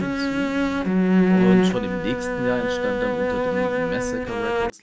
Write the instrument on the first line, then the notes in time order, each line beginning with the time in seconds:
cello
0.00 C#4
0.85 F#3
1.71 B3
4.27 A#3